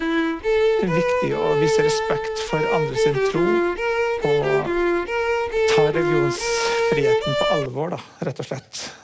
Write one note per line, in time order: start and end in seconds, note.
0.00 0.40 E4
0.43 0.86 A4
0.86 1.29 B4
1.29 2.47 A4
2.47 2.90 A#4
2.94 3.14 A4
3.14 3.34 G4
3.34 3.76 F4
3.76 4.19 A#4
4.21 4.43 A4
4.43 4.65 G4
4.65 5.06 F4
5.06 5.49 A#4
5.51 5.93 A4
5.93 6.36 F4
6.39 7.01 A#4
7.01 7.21 A4
7.21 7.64 D5